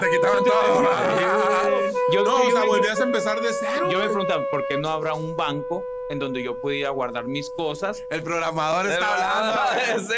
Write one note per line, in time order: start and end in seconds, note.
0.00 0.97 B4
0.99 1.91 C#5
1.91 2.88 B4
2.93 4.83 C#5
4.83 9.67 B4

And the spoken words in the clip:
Te quitaban todo. Yo, no, o sea, volvías a empezar de cero. yo me preguntaba, ¿por qué no habrá un banco en donde yo pudiera guardar mis cosas? El programador Sí.